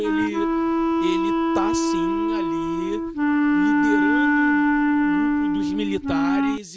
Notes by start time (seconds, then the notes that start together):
0.00 D#4
0.30 E4
3.14 D4
6.01 C#4